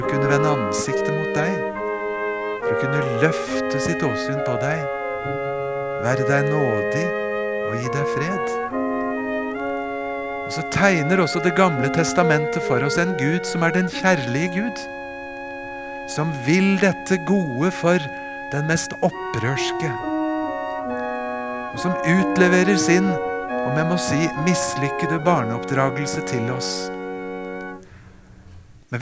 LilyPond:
<<
  \new Staff \with { instrumentName = "trumpet" } { \time 4/4 \tempo 4 = 69 gis'4 dis''4 c''4 ais'8 gis'8 | dis''4 f''2 dis''4~ | dis''4 cis''4 dis''4 f''4~ | f''2. fis''4 |
gis''1~ | gis''2 ais''2 | gis''2 fis''4 gis''4~ | gis''4 fis''2. | }
  \new Staff \with { instrumentName = "horn" } { \time 4/4 dis'4 ais'4 gis'4 cis''4 | c''8 dis''4 cis''16 c''16 cis''4 c''4~ | c''4 ais'4 gis'2~ | gis'4 cis''2.~ |
cis''1~ | cis''2. dis''4~ | dis''4 cis''8 b'8 ais'4 dis''4 | cis''8 gis'8 ais'2. | }
  \new Staff \with { instrumentName = "trombone" } { \time 4/4 c'4 dis'2 g'4 | gis'1~ | gis'4 f'8 fis'8 f'8 dis'8 cis'4~ | cis'4 gis'4 ais'2 |
f'1~ | f'2 fis'2~ | fis'4 f'4 fis'2 | f'4 cis'2. | }
  \new Staff \with { instrumentName = "tuba" } { \time 4/4 gis4 g4 gis4 ais4 | c'4 cis'4 cis4 gis4~ | gis4 ais4 c'4 cis'4~ | cis'4. c'8 ais8 gis8 fis4 |
cis'1~ | cis'2 fis'8 f'8 dis'8 cis'8 | b4 cis'8 d'8 dis'8 cis'8 b4 | cis'4 fis2. | }
>>